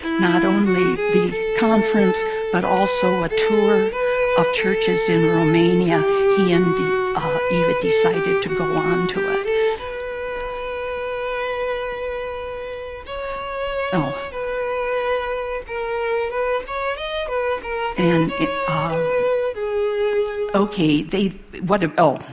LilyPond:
\new Staff \with { instrumentName = "violin" } { \time 4/4 \tempo 4 = 92 e'4 fis'8 gis'8 a'2 | b'4 a'4 b'4 a'4~ | a'4 g'4 fis'4 b'4 | a'8 g'8 fis'4 g'8 a'8 b'4~ |
b'1 | cis''2 b'2 | ais'4 b'8 cis''8 dis''8 b'8 ais'8 b'8 | cis''4 b'4 gis'2 | }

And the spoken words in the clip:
not only the conference, but also a tour of churches in Romania. He and uh, Eva decided to go on to it. Oh. And it, um, okay, they, what, oh,